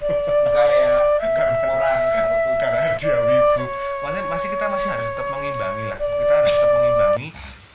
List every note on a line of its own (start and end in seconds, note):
0.00 1.18 D5
1.18 2.98 E5
3.02 3.57 D5
3.57 5.97 C#5
5.98 7.17 D5